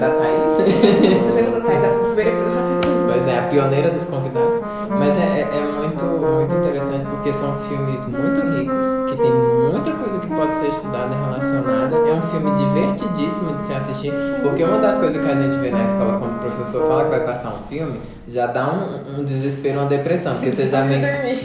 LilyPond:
\new Staff \with { instrumentName = "bassoon" } { \time 4/4 \tempo 4 = 111 dis2 ais,4 ais4 | f1 | ais8 gis8 g4 gis4 cis8 dis8 | f8 cis8 gis2 cis'4 |
c'4 ais4 gis4 dis'4 | gis4 cis'8 c'8 ais8 gis8 g4 | gis2 cis'4 c'4 | cis'4 g4 gis4 dis4 | }